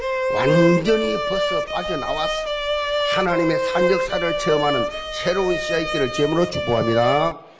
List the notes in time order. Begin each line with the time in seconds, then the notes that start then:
0.00 C5
0.85 D5
1.67 D#5
2.46 D5
3.27 C5
4.09 D5
4.89 D#5
6.52 D5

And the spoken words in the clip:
완전히 벗어 빠져나왔어. 하나님의 산 역사를 체험하는 새로운 시야 있기를 제물로 축복합니다.